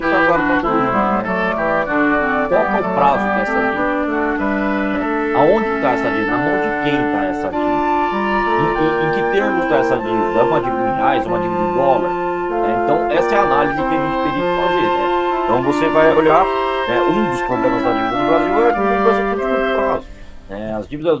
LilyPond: <<
  \new Staff \with { instrumentName = "flute" } { \time 4/4 \tempo 4 = 96 b'4 c''4 d''2~ | d''2. e''4~ | e''2 fis''2 | a''4 ais''4 g''2 |
a''4 g''4 a''2 | f''4 g''2 a''4~ | a''4 ais''2 a''4~ | a''8 g''8 f''2 e''4 | }
  \new Staff \with { instrumentName = "oboe" } { \time 4/4 g'8 fis'8 e'4 a'8 g'8 fis'4 | g'8 a'8 g'4. fis'8 b'4 | a'1 | d''2. c''4~ |
c''1~ | c''4 d''4 c''2~ | c''4 d''4 c''2 | e''2 d''4 c''4 | }
  \new Staff \with { instrumentName = "clarinet" } { \time 4/4 e'8 d'8 c'8 b8 a4 d'8 c'8 | b8 a8 b8 c'8 d'2~ | d'4 cis'4 d'2 | f'2. e'4 |
f'4. e'8 f'2~ | f'2 e'4 f'4~ | f'2 g'4 f'4 | e'4 f'4 g'2 | }
  \new Staff \with { instrumentName = "bassoon" } { \time 4/4 e4 a8 g8 fis8 e8 d4 | e16 g16 fis8 g8 a8 b8 a8 g4 | a2 d2 | d'4 g8 a8 ais4 c'8 ais8 |
a8 ais8 c'4 f2 | a4 ais4 c'4 f4 | f'8 e'8 d'4 e'4 f'4 | cis'4 d'4 g4 c'4 | }
>>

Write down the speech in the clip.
que ficar claro para todo mundo, né? Qual que é o prazo dessa dívida? Né? Aonde está essa dívida? Na mão de quem está essa dívida? Em, em, em que termos está essa dívida? É uma dívida em reais? É uma dívida em dólar? É, então, essa é a análise que a gente teria que fazer, né? Então, você vai olhar, né, um dos problemas da dívida do Brasil é a dívida do Brasil é tudo de curto prazo. Né? As dívidas